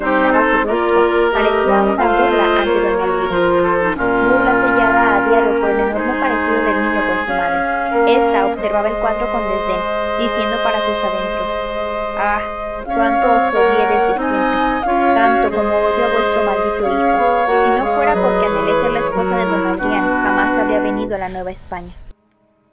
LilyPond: <<
  \new Staff \with { instrumentName = "flute" } { \time 4/4 \tempo 4 = 91 c''4 d''4 dis''4 f''8 dis''8 | cis''4 c''4 ais'2~ | ais'4 c''2 f''4~ | f''4 dis''2.~ |
dis''2.~ dis''8 f''8~ | f''8 fis''4 gis''4 f''4 dis''8~ | dis''4. f''4 fis''8 f''8 dis''8 | cis''2 b'2 | }
  \new Staff \with { instrumentName = "oboe" } { \time 4/4 g'8 a'8 ais'2 c''4~ | c''8 ais'4 a'8 f'2~ | f'8 g'8 gis'2. | ais'4 c''2.~ |
c''2.~ c''8 cis''8~ | cis''4. dis''4 cis''4 c''8~ | c''4. cis''2 b'8~ | b'4 ais'4 fis'2 | }
  \new Staff \with { instrumentName = "clarinet" } { \time 4/4 dis'4 f'4 g'4 f'4~ | f'8 fis'8 f'8. dis'16 cis'2~ | cis'4 dis'2 cis'4~ | cis'4 gis'2.~ |
gis'1~ | gis'8 ais'4 dis'4 f'8 fis'8 gis'8~ | gis'2~ gis'8 fis'8 gis'4~ | gis'4 fis'8 e'8 d'2 | }
  \new Staff \with { instrumentName = "bassoon" } { \time 4/4 c'4 ais4 a8 g8 a4 | ais4 f4 ais,2 | ais4 gis2 cis'4 | ais4 gis2.~ |
gis2.~ gis8 cis'8 | c'8 ais4 c'4 cis'4 gis8~ | gis4. cis'8 b8 ais8 gis8 fis8 | e4 fis4 b,2 | }
>>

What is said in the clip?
dominaba su rostro parecía una burla ante doña Elvira burla sellada a diario por el enorme parecido del niño con su madre. Esta observaba el cuadro con desdén, diciendo para sus adentros Ah, cuánto os odié desde siempre, tanto como odio a vuestro maldito hijo. Si no fuera porque anhelé ser la esposa de don Adrián, jamás habría venido a la Nueva España.